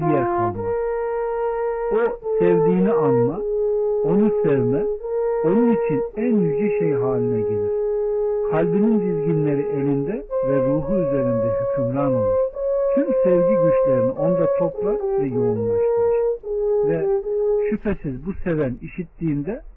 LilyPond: \new Staff \with { instrumentName = "horn" } { \time 4/4 \tempo 4 = 108 f'4 ais'2. | a'4 ais'4 gis'2~ | gis'4 ais'2 gis'4~ | gis'1~ |
gis'2~ gis'8 c''4 cis''8~ | cis''4. c''4 cis''4 c''8~ | c''4. cis''4 gis'8 g'8 gis'8 | ais'4. gis'4 g'8 gis'4 | }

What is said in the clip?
yer kalmaz o sevdiğini anma, onu sevme, onun için en yüce şey haline gelir. Kalbinin dizginleri elinde ve ruhu üzerinde hükümran olur. Tüm sevgi güçlerini onda toplar ve yoğunlaştırır. Ve şüphesiz bu seven işittiğinde